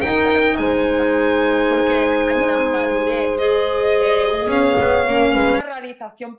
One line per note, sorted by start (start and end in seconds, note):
0.00 0.58 D#4
0.00 3.38 D#4
0.00 0.56 A#4
0.00 0.56 G5
0.57 4.46 G#3
0.57 4.49 C5
0.57 3.37 G#5
3.37 5.06 G#4
3.37 4.49 D#5
4.46 4.74 C#4
4.46 5.33 C#5
4.46 5.61 F5
4.80 5.07 B3
5.07 5.35 A#3
5.07 5.61 C#4
5.33 5.61 G#3
5.33 5.61 B4